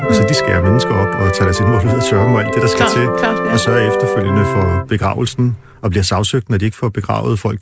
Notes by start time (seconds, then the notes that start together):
0.00 A3 C4 C5 E5
0.31 G3 E4
0.62 F3 A4 D5
0.91 B4
1.07 A4
1.22 G3 G4 B4
1.53 F4 A4
1.83 C4 E4 G4 E5
2.14 B3 D4
2.43 A3 C4 A4
2.74 G3
3.04 F3 D5
3.62 G3 B3 G4
4.25 C3 E4 C5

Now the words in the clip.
Mm. Altså, de skærer mennesker op og tager deres indvold ud og tørrer dem og alt det, der skal klar, til. Klar, ja. Og så er efterfølgende for begravelsen og bliver sagsøgt, når de ikke får begravet folk